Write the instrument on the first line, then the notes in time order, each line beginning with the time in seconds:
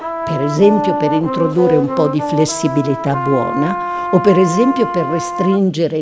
trombone
0.00 E4
0.60 D4
1.24 C4
1.54 B3
1.86 C4
2.17 D4
2.47 E4
3.12 F4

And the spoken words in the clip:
per esempio per introdurre un po' di flessibilità buona, o per esempio per restringere